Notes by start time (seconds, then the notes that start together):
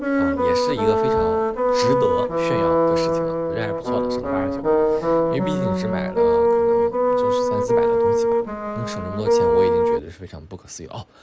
0.00 C#4
0.36 B3
0.76 A3
1.55 B3
2.28 E3
3.83 B2
4.21 C#3
4.62 D#3
5.00 E3
5.37 F#3
6.13 A#3
6.90 B3
7.67 A#3
8.45 G#3
9.24 A#3